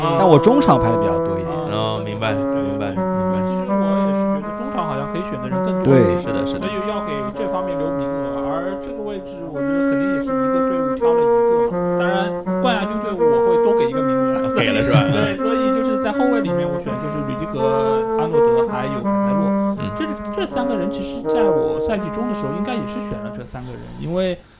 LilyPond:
\new Staff \with { instrumentName = "bassoon" } { \time 4/4 \tempo 4 = 82 e2. cis4 | fis4 g4 gis4. fis8 | f8 cis8 gis4 cis2~ | cis4 cis'4 c'4 ais4 |
f4 fis8 gis8 ais4 c'4 | cis'4 c'4 cis'8 f8 gis4 | a4 ais8 gis8 g4 gis4 | cis4 dis4 gis2 | }